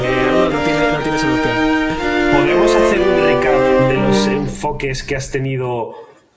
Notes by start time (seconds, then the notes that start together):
0.00 C4 D#4 G4 D#5
0.50 A#3 D4 A#4 F5
0.99 D#4 G5
1.97 D4 F4 F5
2.46 A3 C5 D#5
2.95 B3 G4 D5
3.43 C4 D#4 C5
3.93 G3 D4 A#4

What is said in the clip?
eh, Carlos no tiene, no tiene solución. ¿Podemos hacer un recap de los enfoques que has tenido